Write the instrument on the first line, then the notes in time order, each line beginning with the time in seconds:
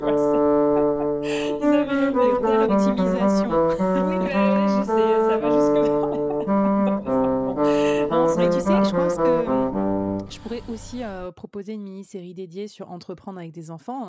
bassoon
0.00 D3
1.59 D4
1.85 C#4
2.12 B3
2.41 A3
2.67 G3
2.97 F#3
3.18 G3
3.49 E3
3.77 F#3
4.32 G3
4.86 A3
5.39 D3
6.45 G3
7.04 C3
7.54 D3
8.09 E3
8.35 F3
8.64 G3
8.91 F3
9.15 E3
9.45 C3
9.71 G2